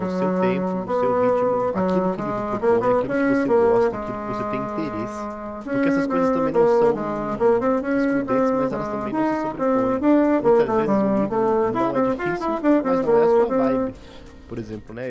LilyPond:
\new Staff \with { instrumentName = "bassoon" } { \time 4/4 \tempo 4 = 138 fis2 b2 | fis4 gis4 ais8 b8 cis'4 | ais4 gis2.~ | gis4 cis'4 c'4 ais4 |
gis4 ais8 c'8 cis'4 c'4 | gis4 dis'4 c'4 d'4 | ais8 a8 g4 a4 e'8 c'8 | f'8 e'8 d'8 c'8 ais4 c'4 | }